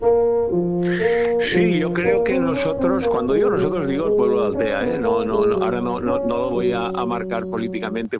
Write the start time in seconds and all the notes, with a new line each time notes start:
0.01 A#3
0.51 F3
0.99 A#3
1.52 F3
2.04 A#3
2.29 C4
2.52 C#4
2.78 C4
3.02 A#3
3.28 G#3
3.54 F#3
4.03 G#3
4.54 C#4
4.79 B3
5.03 A#3
5.32 G#3
5.53 F#3
6.05 C#4
6.53 F#3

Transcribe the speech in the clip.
Sí, yo creo que nosotros, cuando digo nosotros, digo el pueblo de Altea, ¿eh? no, no, no, ahora no, no, no lo voy a, marcar políticamente.